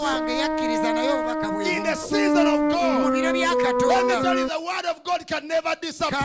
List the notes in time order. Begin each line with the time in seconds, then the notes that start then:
0.00 D#4
2.09 D4
2.79 C4
3.47 B3
4.15 C4